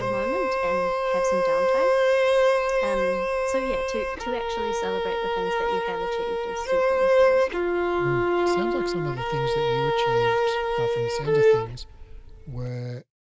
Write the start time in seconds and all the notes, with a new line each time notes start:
0.00 C5
4.19 A#4
6.66 C5
7.52 F4
9.16 A#4
11.24 A4